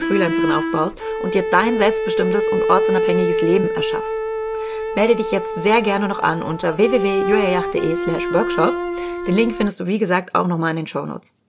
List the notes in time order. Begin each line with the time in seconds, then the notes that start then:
0.00 E4
0.99 A4
6.78 G4
7.75 F4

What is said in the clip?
Freelancerin aufbaust und dir dein selbstbestimmtes und ortsunabhängiges Leben erschaffst melde dich jetzt sehr gerne noch an unter www.juliajacht.de slash workshop. Den Link findest du, wie gesagt, auch nochmal in den Show Notes.